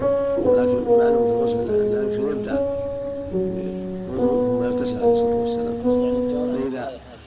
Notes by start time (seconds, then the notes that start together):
0.00 C#4
0.44 B3
0.84 A#3
1.66 G#3
2.50 C#4
3.31 F#3
4.18 B3
5.00 A#3
5.83 B3